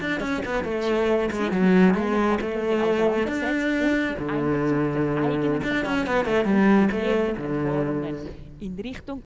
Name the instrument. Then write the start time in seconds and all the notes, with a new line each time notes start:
cello
0.00 D4
0.20 C#4
0.45 B3
0.63 A3
1.31 G#3
1.51 F#3
1.94 G#3
2.41 A3
3.27 D4
4.18 D3
5.63 D4
5.85 C#4
6.06 B3
6.25 A3
6.44 G3
6.91 A3
7.37 D3